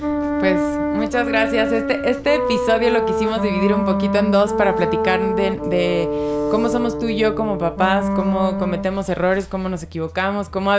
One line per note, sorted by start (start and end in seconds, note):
0.00 1.10 D4
1.10 2.21 C#4
2.24 2.79 B3
2.79 3.34 A3
3.34 4.44 G3
4.44 5.55 A3
5.56 7.75 D3
7.75 8.86 G3